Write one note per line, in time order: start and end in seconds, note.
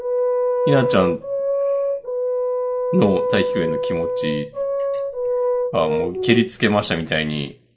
0.00 1.20 B4
1.21 2.01 C#5
2.03 4.53 B4
4.53 5.13 C#5
5.13 5.73 B4
5.73 6.11 A#4
6.11 6.51 F#4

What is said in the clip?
ひなちゃんの大気への気持ち、あもう蹴りつけましたみたいに、